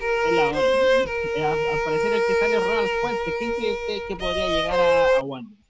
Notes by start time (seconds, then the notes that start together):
0.00 A#4
0.53 C5
1.06 A#4
4.20 D#5
4.71 C5